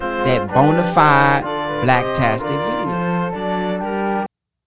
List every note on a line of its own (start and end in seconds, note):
0.00 0.49 G#3
0.00 0.47 C4
0.00 0.47 F4
0.00 0.48 C5
0.49 0.72 G3
0.49 0.95 D4
0.49 1.44 G4
0.49 0.95 B4
0.72 0.93 F3
0.93 1.40 D#3
0.93 1.41 D#4
0.93 1.43 C5
1.41 1.91 D3
1.41 1.89 F4
1.41 1.67 A4
1.41 1.91 D5
1.67 1.91 B4
1.91 2.38 C3
1.91 2.38 G4
1.91 2.39 C5
1.91 2.39 D#5
2.38 2.62 D3
2.38 3.32 F4
2.38 2.85 A#4
2.38 2.88 D5
2.63 2.85 D#3
2.85 3.32 F3
2.85 3.80 A4
2.85 3.32 C5
3.32 3.81 F#3
3.32 4.26 D4
3.32 3.80 D5
3.80 4.26 G3
3.80 4.26 G4
3.80 4.26 A#4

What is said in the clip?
that bona fide blacktastic video.